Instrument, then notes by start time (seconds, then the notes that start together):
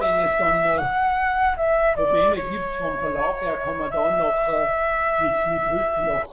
flute
0.00 E5
0.78 F#5
1.57 E5
1.96 D5
2.36 C#5
3.91 E5